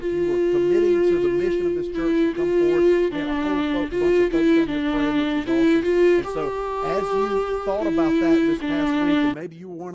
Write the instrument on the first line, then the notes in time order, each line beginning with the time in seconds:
viola
0.00 F4
1.94 E4
2.36 F4
3.11 D4
3.91 F4
4.31 E4
4.67 D4
5.47 E4
5.83 F4
6.23 G4
7.80 E4
8.61 D4